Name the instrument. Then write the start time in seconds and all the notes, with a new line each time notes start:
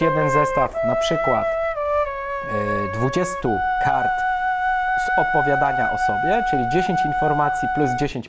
flute
0.00 C5
0.73 E5
1.75 D5
2.05 C#5
3.42 F#5